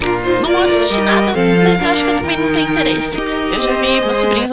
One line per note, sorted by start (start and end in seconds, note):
0.00 0.44 A#2
0.00 0.22 D4
0.00 0.45 F4
0.00 0.22 A#4
0.23 0.45 D#4
0.23 0.46 C5
0.44 0.66 A#3
0.44 0.89 F4
0.44 1.34 A#4
0.44 0.90 D5
0.71 0.90 A3
0.89 1.35 G3
0.89 1.33 G4
0.89 1.34 D#5
1.33 1.80 F3
1.33 1.55 C4
1.33 1.77 A4
1.33 2.22 F5
1.57 1.79 F4
1.77 2.22 A#3
1.77 2.23 D4
1.77 3.56 A#4
2.22 3.12 D#3
2.22 3.13 D#4
2.22 3.12 G5
3.14 3.57 D#4
3.14 4.01 G4
3.14 4.46 D#5
3.57 4.02 C4
3.57 4.46 C5
4.01 4.46 G#3
4.01 4.46 G#4